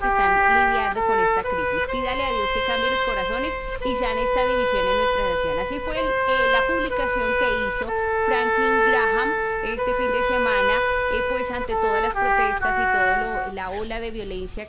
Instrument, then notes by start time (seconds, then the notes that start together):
oboe
0.00 G4
0.95 A4
1.44 B4
1.87 C5
3.80 B4
5.95 C5
6.90 B4
7.87 A4
9.77 B4
11.69 A4
12.14 G4
12.60 F#4